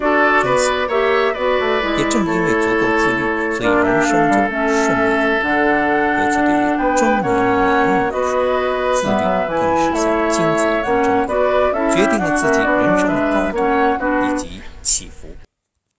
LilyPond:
<<
  \new Staff \with { instrumentName = "flute" } { \time 4/4 \tempo 4 = 133 d''2 e''4 d''4~ | d''4 cis''2. | d''8 e''8 f''4 e''2 | fis''2. g''4 |
fis''2 dis''2 | e''4 gis''4 e''2 | fis''4 d''4 e''4 fis''8 e''8 | d''4 e''4 fis''4 b'4 | }
  \new Staff \with { instrumentName = "oboe" } { \time 4/4 a'4 b'4 cis''4 b'4~ | b'4 a'2. | f'8 g'8 a'2.~ | a'2. b'4 |
cis''2 b'2~ | b'2 cis''2~ | cis''4 b'4 a'8 g'8 fis'4~ | fis'4 b'4 cis''4 fis'4 | }
  \new Staff \with { instrumentName = "clarinet" } { \time 4/4 fis'2 g'4 fis'4 | e'1 | d'2 cis'2 | d'1 |
cis'2 fis'2 | b4 e'2. | cis'4 fis'4 e'4 d'8 cis'8 | d'2 cis'4 d'4 | }
  \new Staff \with { instrumentName = "bassoon" } { \time 4/4 d'4 b4 ais4 b8 a8 | gis4 a2. | ais4 a8 g8 a2 | d2 d'4 b4 |
ais2 b2 | g8 fis8 e4 a2 | ais4 b4 cis'4 d'8 ais8 | b8 fis8 gis4 ais4 b4 | }
>>